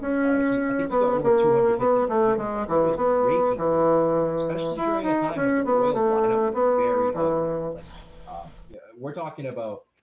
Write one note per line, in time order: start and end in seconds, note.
0.00 0.89 C#4
0.89 1.19 B3
1.23 1.78 A#3
1.78 2.08 B3
2.08 2.37 A3
2.37 2.66 G#3
2.67 2.96 E3
2.96 3.55 B3
3.57 4.76 E3
4.76 5.02 E4
5.02 5.32 D#4
5.35 5.64 C#4
5.64 5.93 B3
5.93 6.52 A3
6.53 7.13 B3
7.14 7.73 E3